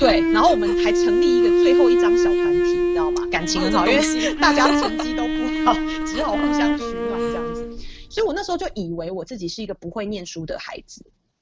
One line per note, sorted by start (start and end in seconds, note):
0.00 0.48 E4
0.48 3.39 F4
3.39 4.36 D#4
4.38 4.85 D4
4.85 6.31 D#4
6.33 6.79 D4
6.79 7.76 A#3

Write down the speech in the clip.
对，然后我们还成立一个最后一张小团体，你知道吗？感情很好， 因为大家成绩都不好，只好互相取暖这样子。所以我那时候就以为我自己是一个不会念书的孩子。